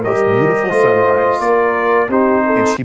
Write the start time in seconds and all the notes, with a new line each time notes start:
0.00 G3 G4 A#4 D#5
0.69 A3 F4 C5
1.39 A#3 A#4 D5
2.08 C4 D#4 G4 C5
2.46 A4